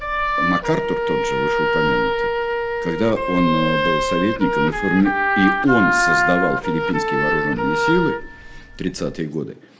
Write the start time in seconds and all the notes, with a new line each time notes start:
0.00 D5
0.62 A#4
3.15 C5
4.40 A#4
4.71 G#4
5.03 G4
5.66 F4
6.63 A#4
6.92 A4
7.56 A#4